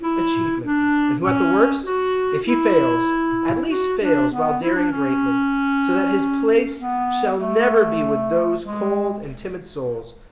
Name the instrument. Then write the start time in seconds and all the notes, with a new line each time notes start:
clarinet
0.00 E4
0.62 D4
1.19 C#4
1.83 F#4
2.44 E4
3.67 F#4
4.00 D4
4.31 B3
4.61 E4
4.75 D4
4.90 C#4
6.78 B3
7.38 A3
8.62 G#3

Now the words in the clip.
achievement, and who at the worst, if he fails, at least fails while daring greatly, so that his place shall never be with those cold and timid souls